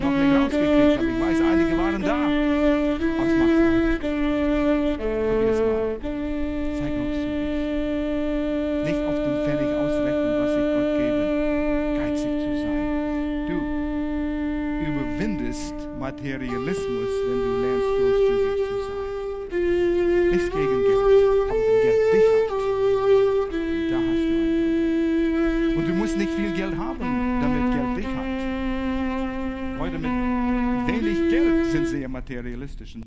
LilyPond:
\new Staff \with { instrumentName = "viola" } { \time 4/4 \tempo 4 = 60 cis'8 d'8 e'4 d'4 e'4 | d'4 a4 d'2~ | d'1~ | d'1~ |
d'8 g'2. f'8~ | f'8 g'4 a'4 g'4 e'8~ | e'2. b4 | c'2 b4 e'4 | }